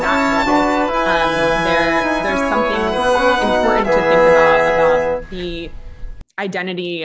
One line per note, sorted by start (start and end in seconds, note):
0.00 0.44 C#4
0.00 0.46 E4
0.00 0.46 C#5
0.00 0.90 A5
0.44 0.89 D4
0.44 0.87 F#4
0.44 2.26 B4
0.87 3.13 E4
0.87 2.72 G#5
0.93 1.36 E4
1.36 1.79 E3
1.79 2.01 E4
2.02 2.24 D#4
2.26 2.50 C#4
2.26 2.91 C#5
2.51 2.71 B3
2.71 2.93 A3
2.71 3.84 F#5
2.91 3.40 B3
2.91 3.58 B4
3.16 3.38 C#4
3.38 3.84 B2
3.38 3.83 D#4
3.62 3.85 A4
3.84 5.20 E3
3.84 5.21 B3
3.84 5.20 G#4
3.84 5.19 E5